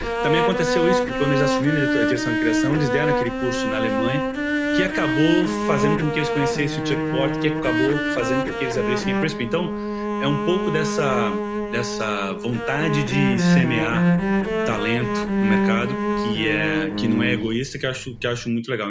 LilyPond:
\new Staff \with { instrumentName = "cello" } { \time 4/4 \tempo 4 = 110 ais4 b4 c'4 d'4 | dis'4 b4 c'2 | d'4 dis'4 gis4 ais4 | dis2 dis'8 d'8 c'8 ais8 |
gis8 g8 gis2.~ | gis2. ais8 gis8 | g8 f8 dis8 f8 g8 a8 ais8 gis8 | g4 gis4 dis4 gis,4 | }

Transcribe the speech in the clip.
também aconteceu isso, porque quando eles assumiram a direção de criação, eles deram aquele curso na Alemanha, que acabou fazendo com que eles conhecessem o Chuck Port, que acabou fazendo com que eles abrissem a Crispy. Então, é um pouco dessa, dessa vontade de semear talento no mercado que é que não é egoísta que acho que acho muito legal.